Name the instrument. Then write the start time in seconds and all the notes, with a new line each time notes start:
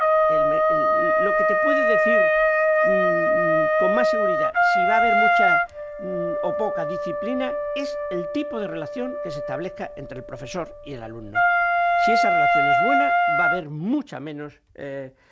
trumpet
0.00 D#5
4.54 F5
5.66 D5
11.34 F5